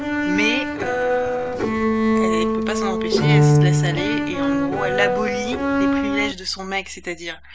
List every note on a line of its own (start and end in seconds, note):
0.00 0.79 D4
0.81 1.60 B3
1.61 3.19 A3
3.19 3.96 D3
3.96 4.32 D4
4.32 4.72 C#4
4.74 5.53 B3
5.54 6.32 C#4